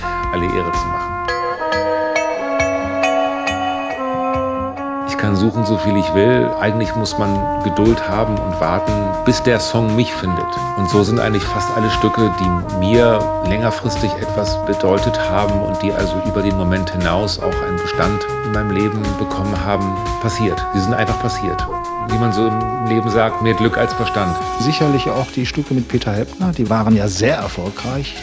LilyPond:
\new Staff \with { instrumentName = "trombone" } { \time 4/4 \tempo 4 = 76 f'2 dis'4 cis'4~ | cis'4 c'4 cis'4 dis'4~ | dis'4 d'4 dis'2~ | dis'4 f'4 g'8 f'4. |
dis'4. d'8 dis'2~ | dis'2 gis'2 | cis'4 f'4 fis'4. f'8 | fis'4. f'8 fis'2 | }